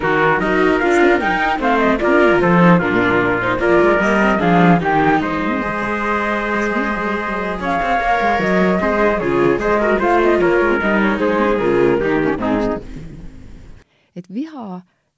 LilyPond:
<<
  \new Staff \with { instrumentName = "flute" } { \time 4/4 \tempo 4 = 150 ais'4 dis''4 f''4 g''4 | f''8 dis''8 d''4 c''4 ais'4~ | ais'8 c''8 d''4 dis''4 f''4 | g''4 dis''2.~ |
dis''2. f''4~ | f''4 dis''2 cis''4 | dis''4 f''8 dis''8 cis''4 dis''8 cis''8 | c''4 ais'2 gis'4 | }
  \new Staff \with { instrumentName = "trumpet" } { \time 4/4 fis'4 ais'2. | c''4 ais'4 a'4 f'4~ | f'4 ais'2 gis'4 | g'4 c''2.~ |
c''2. cis''4~ | cis''2 c''4 gis'4 | c''8 ais'8 c''4 ais'2 | gis'2 g'4 dis'4 | }
  \new Staff \with { instrumentName = "viola" } { \time 4/4 dis'4 fis'4 f'4 dis'4 | c'4 f'4. dis'8 d'4~ | d'8 dis'8 f'4 ais8 c'8 d'4 | dis'2 gis'2~ |
gis'1 | ais'2 gis'4 f'4 | gis'8 fis'8 f'2 dis'4~ | dis'4 f'4 dis'8 cis'8 c'4 | }
  \new Staff \with { instrumentName = "cello" } { \time 4/4 dis4 dis'4 d'4 dis'4 | a4 ais4 f4 ais,4~ | ais,4 ais8 gis8 g4 f4 | dis4 gis2.~ |
gis2. cis'8 c'8 | ais8 gis8 fis4 gis4 cis4 | gis4 a4 ais8 gis8 g4 | gis4 cis4 dis4 gis,4 | }
>>